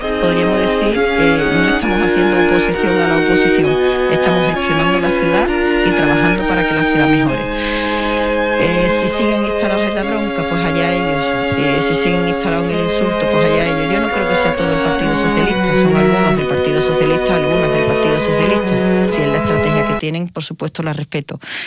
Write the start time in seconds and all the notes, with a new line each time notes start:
0.00 C4 D#4 G#4 D#5
0.93 C#4 F5
1.37 D#4 F#5
1.80 D4 F4 A#4 G#5
2.73 D#4 F#4 F#5
3.62 B3 D#5 G#5
4.52 C#4 F4 C#5
5.02 B4
5.46 D4 A#4 A#5
5.91 G#5
6.36 D#4 G5
7.25 G#3 C5 G#5
9.10 G#4 D#5
10.01 C#4 C#5 F5
12.70 G#3 C5 D#5
13.64 C#4 C#5 F5
14.10 B3
14.54 A#3 C#4 F#5
15.03 G#3
15.47 F#3 F#4 B4
15.88 A#4
15.94 E5
16.36 B3 B4 D#5
17.52 A3
18.19 G#3 G#4
18.62 F#3
19.10 G#3 E5